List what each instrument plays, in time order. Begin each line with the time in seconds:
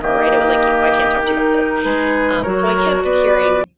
0.00 bassoon D#3, clarinet A#3, oboe G4, flute D#5
1.22 clarinet D#4, flute A#4
1.83 bassoon G#3, oboe G#4, flute B4
2.42 bassoon F#3, clarinet F#4, oboe A#4, flute C#5
3.03 bassoon B3, oboe B4, flute D5